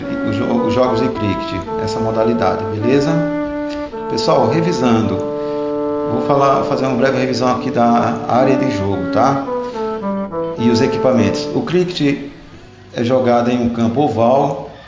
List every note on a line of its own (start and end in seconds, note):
0.00 0.55 C#4
0.55 0.83 B3
0.84 1.11 A3
1.14 1.65 E4
1.65 2.77 A3
2.79 3.90 D4
3.91 4.99 A3
4.99 8.33 D3
8.34 8.89 D4
8.89 9.43 C#4
9.43 9.71 B3
9.72 10.00 A3
10.00 10.28 G3
10.29 10.55 E3
10.55 11.11 A3
11.11 11.66 D3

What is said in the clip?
os jogos de cricket, essa modalidade, beleza? Pessoal, revisando, vou falar, fazer uma breve revisão aqui da área de jogo, tá? E os equipamentos. O cricket é jogado em um campo oval